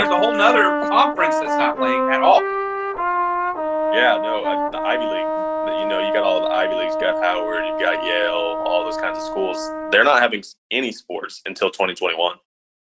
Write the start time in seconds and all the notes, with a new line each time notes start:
0.01 D4
1.17 D#4
1.45 D4
1.75 C4
2.36 G4
2.97 F4
3.55 D#4
4.42 D4
4.72 D#4